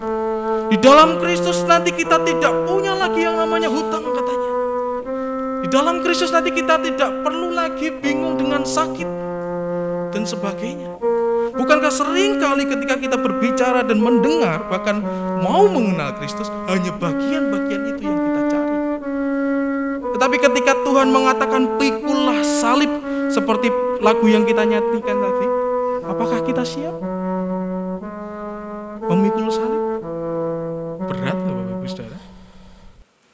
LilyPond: \new Staff \with { instrumentName = "bassoon" } { \time 4/4 \tempo 4 = 60 a4 f4 e4 a4 | b4 c'2. | c4 f2 ais8 c'8 | cis'4 c'4 ais8 gis8 fis4 |
gis4 cis'4 d'4 cis'4 | b4 a4 d'4 cis'8 b8 | ais4 b4 e4 fis4 | gis4 a4 e4 fis4 | }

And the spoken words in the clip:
Di dalam Kristus nanti kita tidak punya lagi yang namanya hutang katanya. Di dalam Kristus nanti kita tidak perlu lagi bingung dengan sakit dan sebagainya. Bukankah sering kali ketika kita berbicara dan mendengar bahkan mau mengenal Kristus hanya bagian-bagian itu yang kita cari. Tetapi ketika Tuhan mengatakan pikullah salib seperti lagu yang kita nyanyikan tadi, apakah kita siap memikul salib? Berat loh Bapak Ibu Saudara.